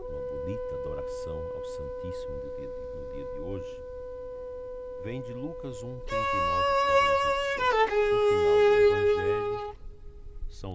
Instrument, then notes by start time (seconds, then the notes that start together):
violin
0.00 B4
6.09 C#5
7.58 B4
7.72 A4
7.89 G#4